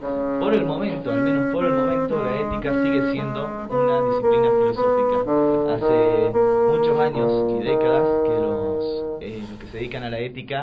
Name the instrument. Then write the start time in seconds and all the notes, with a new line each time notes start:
bassoon
0.00 C#3
1.04 C#4
1.59 C4
2.09 G#3
2.63 C#4
3.16 G#3
3.68 B3
4.21 A#3
4.75 B3
5.24 D3
5.79 D#3
6.32 A#3
7.13 A#2
7.64 D#3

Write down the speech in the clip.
Por el momento, al menos por el momento, la ética sigue siendo una disciplina filosófica. Hace muchos años y décadas que los, eh, los que se dedican a la ética,